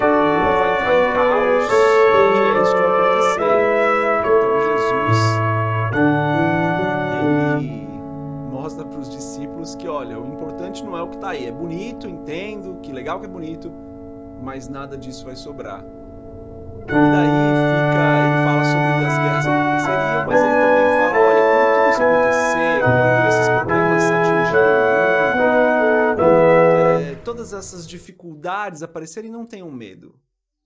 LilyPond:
<<
  \new Staff \with { instrumentName = "trumpet" } { \time 4/4 \tempo 4 = 71 d''2 cis''4 d''4 | e''4 cis''2 fis''4~ | fis''4 e''2.~ | e''1~ |
e''1 | fis''1 | gis''4 a''4 gis''4 fis''4 | gis''4 fis''2 e''4 | }
  \new Staff \with { instrumentName = "horn" } { \time 4/4 a'4 b'4 cis''4 c''4 | b'4 a'2.~ | a'1~ | a'1~ |
a'1~ | a'1 | b'4 cis''4 b'4. a'8 | gis'4 cis''4 b'8 a'8 gis'4 | }
  \new Staff \with { instrumentName = "trombone" } { \time 4/4 fis'4. gis'8 a'2 | e'2. d'4~ | d'4 cis'2.~ | cis'1~ |
cis'1 | d'2~ d'8 e'8 fis'8 e'8 | d'4 e'2 dis'4 | e'2 dis'4 b4 | }
  \new Staff \with { instrumentName = "tuba" } { \time 4/4 d'8 cis'8 b4 a8 g8 fis4 | gis4 a4 a,4 d8 e8 | fis8 d8 a2.~ | a1~ |
a1 | d2. d'8 cis'8 | b4 a4 b4 b,4 | e4 a4 b4 e4 | }
>>